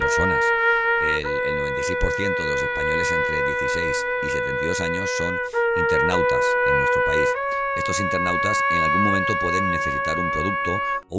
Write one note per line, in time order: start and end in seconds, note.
0.00 1.21 A#4
1.24 5.52 B4
5.53 6.12 A#4
6.12 7.34 B4
7.34 11.02 C#5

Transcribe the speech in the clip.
personas. El, 96% de los españoles entre 16 y 72 años son internautas en nuestro país. Estos internautas en algún momento pueden necesitar un producto o